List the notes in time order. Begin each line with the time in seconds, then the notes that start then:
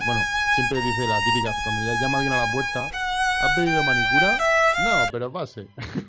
0.00 G#5
0.75 A#5
1.45 G#5
2.93 F#5
3.66 G5
4.39 E5
4.73 F5